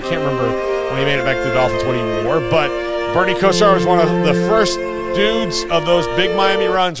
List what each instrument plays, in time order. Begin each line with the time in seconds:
0.00 cello C4, viola G4, violin C5 D#5
0.58 cello A#3
1.13 cello A3, viola F4, violin F5
1.71 violin D#5
2.27 cello A#3, violin D5
2.87 violin A#4
3.40 cello F3, violin A4 C5
4.53 cello A3, violin C5
5.68 cello A#3, violin A#4 D5
6.22 violin A4